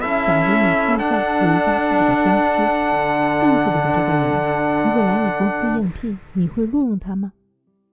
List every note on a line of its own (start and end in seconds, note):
0.00 0.99 C#4
0.00 0.98 E4
0.00 5.81 A4
0.00 0.97 E5
0.98 2.91 D4
0.98 5.83 D4
0.98 5.82 F#5
2.91 5.81 D3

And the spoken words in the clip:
假如你现在有一家自己的公司，镜子里的这个人如果来你公司应聘，你会录用他吗？